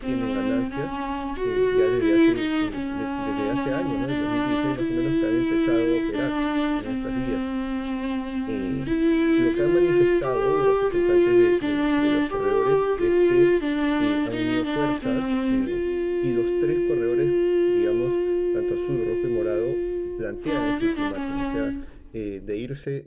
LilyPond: \new Staff \with { instrumentName = "viola" } { \time 4/4 \tempo 4 = 88 c'4 cis'4 fis'4 e'8 dis'8 | cis'2 d'4 e'4~ | e'4 d'4 c'2~ | c'4 e'4 f'4 g'4 |
f'4 d'4 g'4 f'4 | d'4 dis'8 d'8 c'4 f'4~ | f'1~ | f'2 d'8 e'16 d'16 cis'4 | }